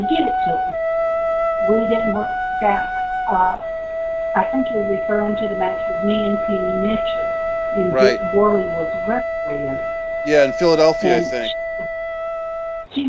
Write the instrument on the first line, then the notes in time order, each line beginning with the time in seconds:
flute
0.00 F#5
0.71 E5
2.13 F#5
3.59 E5